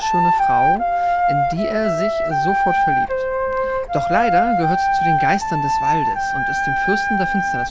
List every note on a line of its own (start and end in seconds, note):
0.00 0.38 A5
0.38 0.77 G5
0.78 1.55 F5
1.56 2.30 E5
2.30 3.07 G5
3.08 3.85 C5
3.87 4.61 F5
4.61 5.38 G5
5.39 6.14 A5
6.14 7.68 G5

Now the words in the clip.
schöne Frau, in die er sich sofort verliebt. Doch leider gehört sie zu den Geistern des Waldes und ist dem Fürsten der Finsternis